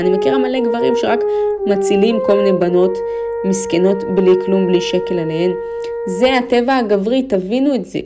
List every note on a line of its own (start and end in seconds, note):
0.00 0.53 G#4
0.54 1.06 A#4
1.06 1.57 G#4
1.57 2.09 G4
2.09 2.62 C5
2.66 6.59 A#4